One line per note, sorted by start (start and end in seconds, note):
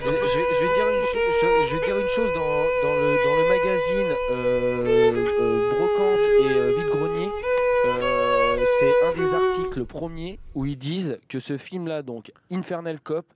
0.00 1.13 B4
1.13 1.68 A#4
1.68 4.82 B4
4.85 5.14 A4
5.14 7.42 G#4
7.42 7.99 B4
8.01 8.57 C#5
8.57 9.14 B4
9.17 9.74 F#4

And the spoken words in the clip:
Je vais, je vais dire une chose. Je vais dire une chose dans, dans le dans le magazine euh, euh, brocante et euh, vide grenier. Euh, c'est un des articles premiers où ils disent que ce film-là, donc Infernal Cop,